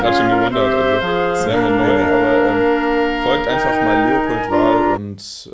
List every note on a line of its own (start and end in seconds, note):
0.00 0.50 C#4
0.00 0.51 F4
0.00 0.29 G#4
0.00 0.50 F5
0.30 0.50 A#4
0.50 1.00 C4
0.50 1.01 G4
0.50 1.49 C5
0.50 1.00 E5
1.00 1.50 F3
1.00 1.49 G#4
1.00 3.48 F5
1.49 3.48 A#3
1.49 3.47 D4
1.49 4.97 A#4
3.48 4.47 D#4
3.48 4.48 D#4
3.48 4.23 G5
4.24 4.47 G#5
4.47 4.97 D4
4.47 4.97 F4
4.47 4.97 A#5